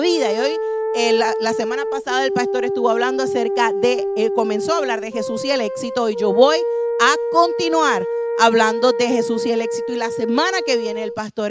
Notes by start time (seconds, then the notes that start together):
0.00 A4
2.06 G4
5.10 C5
6.11 A#4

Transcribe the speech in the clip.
vida. Y hoy, eh, la, semana pasada, el pastor estuvo hablando acerca de, eh, comenzó a hablar de Jesús y el éxito, y yo voy a continuar hablando de Jesús y el éxito. Y la semana que viene el pastor